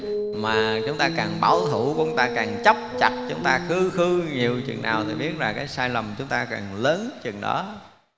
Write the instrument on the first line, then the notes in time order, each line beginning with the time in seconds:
tuba
0.00 G#3
0.49 A3
0.98 E3
1.46 A3
1.93 A#3
2.91 B3
3.40 F3
3.91 F#3
4.39 C#3
4.89 D#3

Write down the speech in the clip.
mà chúng ta càng bảo thủ chúng ta càng chấp chặt chúng ta khư khư nhiều chừng nào thì biết là cái sai lầm chúng ta càng lớn chừng đó.